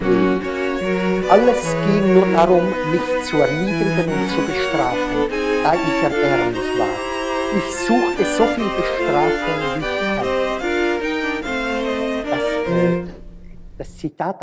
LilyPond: <<
  \new Staff \with { instrumentName = "violin" } { \time 4/4 \tempo 4 = 147 fis'4 cis''2 d''8 cis''16 d''16 | cis''2 b'2 | fis''4 gis''4 fis''2~ | fis''4 gis''4 a''4 f''4 |
ais''2. a''4 | g''8 f''8 dis''4 f''2 | g''4 dis''4 f''4 g''4 | f''4 dis''4 d''4 c''4 | }
  \new Staff \with { instrumentName = "violin" } { \time 4/4 cis'4 fis'4 ais'4 b'4~ | b'4 ais'4 b'2~ | b'2 ais'8 b'8 cis''4 | b'8 a'8 gis'4 cis''4 a'8 ais'8 |
c''16 dis''16 c''2.~ c''8 | d''4 c''4. a'8 b'8 c''8 | d''4 c''4 ais'2 | c''2 ais'2 | }
  \new Staff \with { instrumentName = "viola" } { \time 4/4 ais4 cis'4 fis'2 | gis'4 fis'8 e'8 dis'2~ | dis'4 e'8 dis'8 cis'4 fis'8 e'8 | d'4 dis'4 e'4 f'4 |
fis'4 g'2 f'4 | d'4 g'4 f'4 gis'4 | g'2 f'4 dis'8 d'8 | c'2 d'8 dis'8 f'4 | }
  \new Staff \with { instrumentName = "cello" } { \time 4/4 fis4 ais4 fis4 b4 | e4 fis4 b2~ | b4 e4 fis8 gis8 ais4 | b4 c'4 cis'4 d'4 |
dis'4 e'2 f'4 | b4 c'8 ais8 a8 d'4 c'8 | b8 g8 c'4 d'4 dis'4 | a2 ais4 f4 | }
>>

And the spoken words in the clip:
Leben. Alles ging nur darum, mich zu erniedrigen und zu bestrafen, da ich erbärmlich war. Ich suchte so viel Bestrafung, wie ich konnte. Das, äh, das Zitat